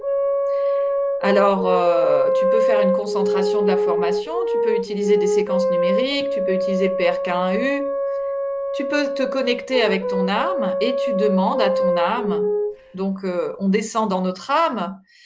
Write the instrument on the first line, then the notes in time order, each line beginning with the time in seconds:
horn
0.00 C#5
1.21 C5
1.56 A#4
1.83 C5
3.03 G#4
4.25 A#4
4.86 G#4
5.47 C5
6.10 C#5
9.71 A4
10.01 B4
10.32 C#5
11.51 C5
12.13 G#4